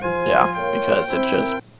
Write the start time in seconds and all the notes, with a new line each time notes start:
0.00 F3 F4 C5 G#5
0.54 A#3 C#5 G5
1.07 C4 E4 C5
1.38 A#4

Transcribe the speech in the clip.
yeah because it just